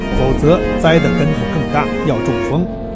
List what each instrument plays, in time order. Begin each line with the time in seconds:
0.00 cello G3, viola D#4, violin A#4 D#5
0.41 cello G#3, violin G#4 C5
0.65 cello G3
0.82 cello F3, viola G#4, violin C#5 F5
1.24 cello G3, viola A#4, violin D#5
1.68 cello G#3, viola G#4, violin C5
2.11 cello A#3, viola F4, violin A#4 C#5